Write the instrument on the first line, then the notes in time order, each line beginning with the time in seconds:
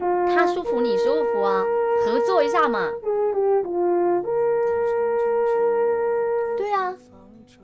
horn
0.00 F4
0.64 A#4
3.03 G#4
3.33 G4
3.64 F4
4.24 A#4